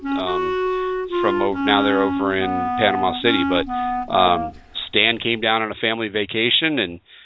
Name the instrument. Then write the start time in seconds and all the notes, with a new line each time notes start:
clarinet
0.00 C#4
0.23 F#4
1.08 F4
1.50 C#4
2.37 B3
3.21 C#4
3.64 B3
4.08 A#3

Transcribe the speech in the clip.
Um, from over now they're over in Panama City, but um, Stan came down on a family vacation and